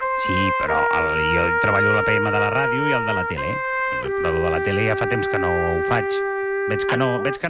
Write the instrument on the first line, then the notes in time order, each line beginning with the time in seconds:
trumpet
0.00 C5
0.67 A#4
3.36 C5
4.04 G4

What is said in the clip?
Sí, però el, jo treballo a la PM de la ràdio i el de la tele. Però el de la tele ja fa temps que no ho faig. Veig que no, veig que